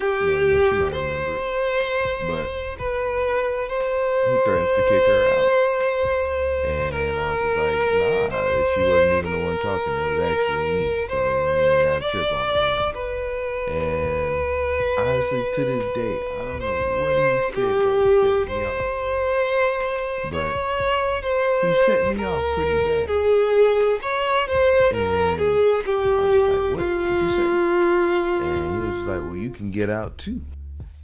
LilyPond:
\new Staff \with { instrumentName = "violin" } { \time 4/4 \tempo 4 = 65 g'4 c''2 b'4 | c''2.~ c''8 ais'8~ | ais'4 c''4 ais'2 | c''4 d''4 b'2~ |
b'2 c''4 g'4 | c''2 cis''4 c''4 | ais'4 gis'4 cis''8 c''8 ais'8 gis'8 | g'4 f'2. | }